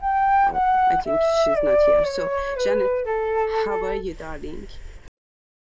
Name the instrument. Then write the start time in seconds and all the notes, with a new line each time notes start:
flute
0.00 G5
0.51 F#5
1.05 E5
1.55 D5
2.05 C#5
2.56 B4
3.05 A4